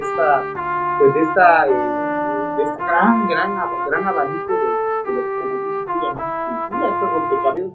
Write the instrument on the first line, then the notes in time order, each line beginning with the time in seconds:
trombone
0.01 G4
0.56 F4
1.39 D#4
1.68 D4
2.79 F4
3.93 G4
4.48 A4
5.04 G4
5.87 F4
6.18 E4
6.71 F4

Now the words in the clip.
esta, pues de esta, eh, de esta gran, gran, gran abanico de, de lo que como tú llamamos cultura, estos rompecabezas